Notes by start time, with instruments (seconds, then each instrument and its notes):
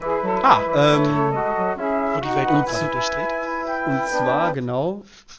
0.00 bassoon E3, trombone E4, saxophone G#4, flute B4
0.22 bassoon F#3, saxophone A4
0.43 bassoon G#3, saxophone B4
0.65 bassoon E3
0.89 bassoon A3, flute C#5
1.10 saxophone A4
1.31 bassoon G#3, trombone F#4, flute D#5
1.57 bassoon F#3
1.75 bassoon C#4, trombone E4, saxophone G#4, flute E5
2.21 bassoon D#4, trombone F#4, saxophone F#4, flute F#5
2.44 saxophone B4
2.66 bassoon E4, trombone E4, flute G#5
3.66 flute G5
4.10 bassoon B3, trombone D4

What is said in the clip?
Ah, Ähm, wo die Welt auch gerade durchdreht. Und zwar, genau,